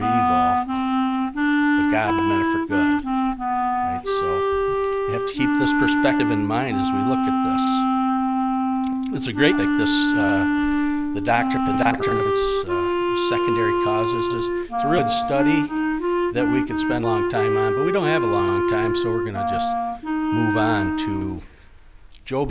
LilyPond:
\new Staff \with { instrumentName = "clarinet" } { \time 4/4 \tempo 4 = 90 b4 c'4 d'4 e'4 | d'8 c'8 b4 g'2 | d'2 c'2~ | c'2 d'2~ |
d'4 c'4 g'4 f'4~ | f'2 ais4 d'8 dis'8 | f'8 d'8 dis'8 f'8 g'4 f'4~ | f'4 ais4 dis'2 | }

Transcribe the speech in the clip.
evil, but God meant it for good. Right? So you have to keep this perspective in mind as we look at this. It's a great like this uh, the doctrine the doctrine of its uh, secondary causes it's a really good study that we could spend a long time on, but we don't have a long time, so we're going to just move on to Job,